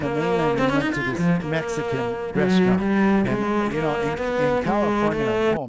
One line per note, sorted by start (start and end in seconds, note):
0.01 0.58 A#3
0.58 0.69 C4
0.69 0.81 C#4
0.81 0.92 D#4
0.92 1.15 F4
1.17 1.40 F3
1.41 2.34 A#3
2.34 2.78 F#3
2.78 3.25 G3
3.27 3.71 G#3
3.71 4.17 A#3
4.17 4.64 B3
4.65 5.12 G#3
5.12 5.57 A3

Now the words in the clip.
the mainland, we went to this Mexican restaurant. And, you know, in, in California, oh,